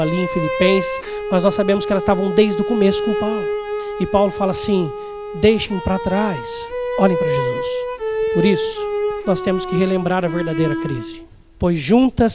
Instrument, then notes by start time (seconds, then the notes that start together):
violin
0.00 C5
1.04 G#4
5.69 A#4
6.69 B4
7.98 A4
8.74 G#4
9.24 F#4
10.24 E4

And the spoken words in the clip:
ali em Filipenses, mas nós sabemos que elas estavam desde o começo com Paulo. E Paulo fala assim: deixem para trás, olhem para Jesus. Por isso, nós temos que relembrar a verdadeira crise. Pois juntas